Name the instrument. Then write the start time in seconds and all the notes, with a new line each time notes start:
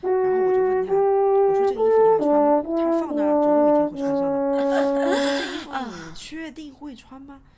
horn
0.03 F#4
0.87 G4
1.76 A4
2.19 D4
2.64 E4
3.08 D4
3.92 C#4